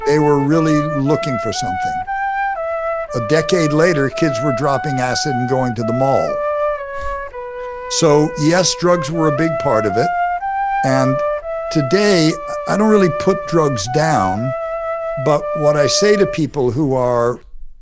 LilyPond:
\new Staff \with { instrumentName = "flute" } { \time 4/4 \tempo 4 = 117 a'4 d''4 e''4 fis''4 | g''4 e''4 d''2 | e''4 fis''2~ fis''16 e''8.~ | e''16 d''4 cis''4 b'4.~ b'16~ |
b'4~ b'16 c''8 d''8 e''4 f''8.~ | f''16 g''4 d''4 e''4.~ e''16 | d''2. fis''4 | e''2 d''2 | }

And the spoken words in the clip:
they were really looking for something. A decade later, kids were dropping acid and going to the mall. So, yes, drugs were a big part of it. And today, I don't really put drugs down. But what I say to people who are,